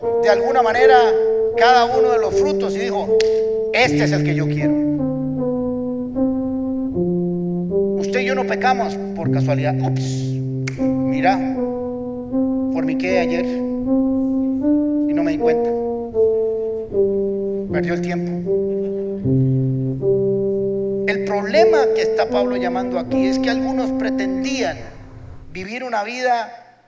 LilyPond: \new Staff \with { instrumentName = "tuba" } { \time 4/4 \tempo 4 = 78 ais4 a4 ais8 a8 g4 | a4 d4 d'8 c'8 b4 | c'4 f4 g2 | c2 c'4 b4 |
c'4 b4 c'4 d'4 | ais4 a4 g4 f4 | g4 c4 g2 | a4 b4 c'2 | }